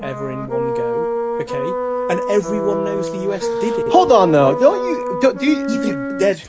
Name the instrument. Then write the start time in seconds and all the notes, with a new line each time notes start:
bassoon
0.00 G#3
0.48 A#3
1.46 B3
2.40 E3
3.39 A#3
4.36 B3
5.33 C#4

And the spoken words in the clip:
ever in one go. Okay, and everyone knows the US did it. Hold on, though. Don't you? Do, do you? Even dead,